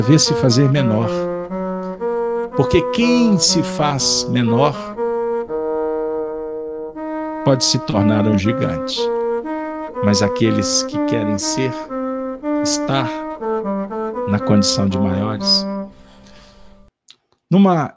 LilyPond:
\new Staff \with { instrumentName = "bassoon" } { \time 4/4 \tempo 4 = 121 b8 ais8 gis8 fis8 f4 fis4 | ais4 b4 e4 fis4 | b,4 ais8 gis8 ais4 dis4~ | dis2 dis'2 |
d'4 c'4 ais4 dis'4 | b4 c'4 d'4 dis'4 | c'4 d'4 dis'4 a8 g8 | a8 b8 c'4 c4 g4 | }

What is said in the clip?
vez se fazer menor. Porque quem se faz menor pode se tornar um gigante. Mas aqueles que querem ser, estar na condição de maiores, numa